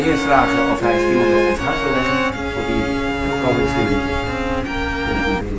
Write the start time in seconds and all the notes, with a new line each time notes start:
0.00 A#3 C#4 F#5
0.06 C#5
0.79 G#3 F4 C5 G#5
1.57 A#3 C#4 C#5 F#5
1.95 C4
2.32 C#4 G#4 F5
3.11 C#3
3.88 C#4
4.26 C4
4.64 A#3 A#4 G5